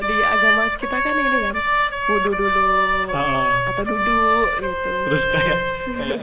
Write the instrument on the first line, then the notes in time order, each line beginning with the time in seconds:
oboe
0.01 D5
0.81 C#5
1.53 D5
1.91 C#5
2.31 D5
3.07 C#5
3.85 D5
4.62 C5